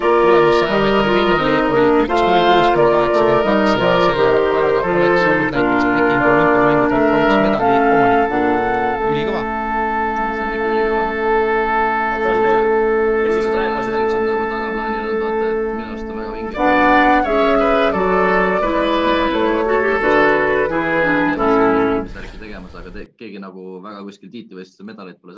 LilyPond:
<<
  \new Staff \with { instrumentName = "flute" } { \time 4/4 \tempo 4 = 87 d''4 dis''2 f''4 | d''4 dis''8 d''8 c''2 | ais'4 d''4 e''4 f''4 | fis''4 e''2.~ |
e''1~ | e''1 | fis''4 e''4 d''2 | cis''4 b'2 a'4 | }
  \new Staff \with { instrumentName = "oboe" } { \time 4/4 ais'2. c''4 | ais'2. a'4 | f'2 ais'4 a'4~ | a'1~ |
a'1~ | a'1 | d''4 cis''8 b'8 a'4 b'4~ | b'8 a'4. gis'4 e'4 | }
  \new Staff \with { instrumentName = "clarinet" } { \time 4/4 f'4 g'8 f'8 dis'8 d'8 f'4~ | f'4 dis'8 f'8 g'4 f'8 dis'8 | d'2. cis'4 | d'8 cis'2.~ cis'8~ |
cis'1~ | cis'1 | d'4 gis'4 fis'4 e'4~ | e'8 fis'16 g'16 fis'4 e'8 d'8 cis'4 | }
  \new Staff \with { instrumentName = "bassoon" } { \time 4/4 ais4 g4 c'8 ais8 a4 | ais8 a8 g8 f8 dis4 f4 | ais,4 ais4 a8 g8 a4 | ais,4 a2.~ |
a1~ | a1 | b4 cis'4 fis4 gis4 | a4 d4 e4 a,4 | }
>>